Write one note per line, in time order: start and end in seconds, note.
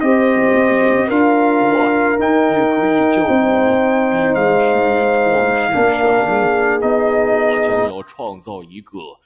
0.00 1.09 C4
0.00 1.10 G4
0.00 1.07 C5
0.00 1.09 D#5
1.07 2.18 D4
1.07 2.18 F4
1.07 3.25 A#4
1.07 2.19 F5
2.18 3.27 D#4
2.18 5.72 D#4
2.18 4.34 G5
3.27 4.35 C4
3.27 5.72 C5
4.34 5.71 G#3
4.34 6.80 F5
5.72 6.82 A#3
5.72 6.80 D4
5.72 6.27 A#4
6.27 7.90 G#4
6.80 7.90 B3
6.80 7.89 D#4
6.80 7.90 D#5